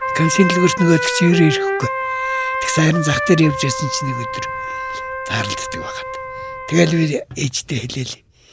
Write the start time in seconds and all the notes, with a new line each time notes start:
0.00 C5
0.77 B4
1.31 G4
1.81 C5
2.92 D5
3.42 C5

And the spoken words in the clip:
Комиссийн дэлгүүрт нөгөө чи ирээ ирэхгүй. Тэгсэн харин зах дээр явж ясан чи нэг өдөр заарлддаг байгаад. Тэгэл би ээжтэй хэлээл